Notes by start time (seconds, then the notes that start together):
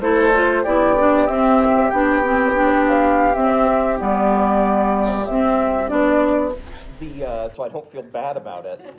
0.00 A3 E4 A4 C5
0.34 F4
0.62 B3 E4 G4 D5
0.97 D4
1.26 C4 E5
1.90 B3 D4 G5
2.23 C4
2.54 D4
2.87 F5
3.34 C4 E5
3.97 G3 B3 D5
5.26 C4 E5
5.87 B3 D4 D5